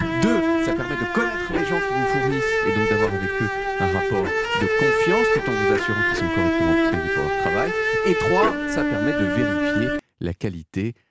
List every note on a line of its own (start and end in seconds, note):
0.00 0.76 E4
0.76 1.53 F4
1.56 2.30 G4
2.30 3.07 A4
3.08 4.23 G4
4.26 4.44 A4
4.44 4.61 A#4
4.61 5.38 A4
5.38 5.77 G4
5.78 6.17 F4
6.18 6.92 E4
6.92 7.66 G4
7.66 8.43 A4
8.48 9.99 D4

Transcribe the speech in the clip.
2. Ça permet de connaître les gens qui vous fournissent et donc d'avoir avec eux un rapport de confiance tout en vous assurant qu'ils sont correctement payés pour leur travail. Et 3. Ça permet de vérifier la qualité